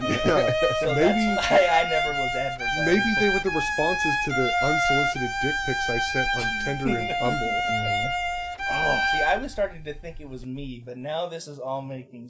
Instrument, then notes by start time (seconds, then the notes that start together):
violin
0.00 D#5
0.88 F5
2.58 G5
3.46 G#5
4.29 F5
5.15 G5
6.87 F5
8.58 G5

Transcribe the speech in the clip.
Yeah. So Maybe- that's why I never was advertised. Maybe they were the responses to the unsolicited dick pics I sent on Tinder and Bumble. Mhm. Oh. See, I was starting to think it was me, but now this is all making